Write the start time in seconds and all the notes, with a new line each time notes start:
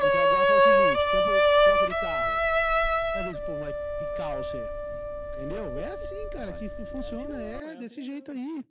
0.00 C#5
0.94 D5
1.90 E5
3.32 D5